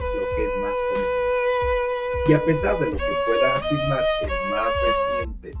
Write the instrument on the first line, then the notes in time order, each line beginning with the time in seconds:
violin
0.00 B4
2.98 C#5
3.61 D#5
4.27 C#5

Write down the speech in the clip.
lo que es más común. Y a pesar de lo que pueda afirmar el más reciente